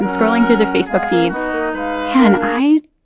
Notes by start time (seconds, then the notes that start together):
0.00 F#3 C#4 A#4 F#5
0.85 G#3 B3 G#4 F5
1.10 A#3 C#4
1.28 B3 D#4 F#4 D#5
1.51 A#3
1.73 G#3 B4 F5
2.15 A#3 D4 A#4
2.40 G#4